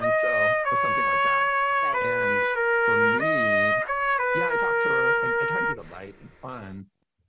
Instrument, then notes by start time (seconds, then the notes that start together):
trumpet
0.00 D#5
0.65 C#5
1.93 B4
2.55 A#4
3.19 D#5
3.87 C#5
4.18 B4
4.49 A#4